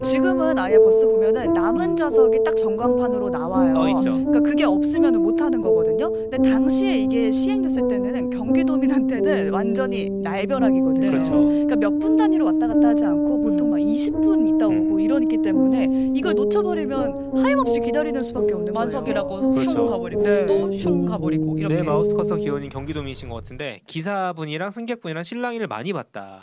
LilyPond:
\new Staff \with { instrumentName = "tuba" } { \time 4/4 \tempo 4 = 85 c'4 a4 e'4 a4 | b4 c'4 d'4 e'4 | a4 c'2 b4 | c'4 g2 c'4 |
d'4 dis'4 d'2 | dis'2 c'4 gis4 | cis'8 c'8 ais4 gis4 cis'8 c'8 | ais8 gis8 g8 f8 dis4 gis4 | }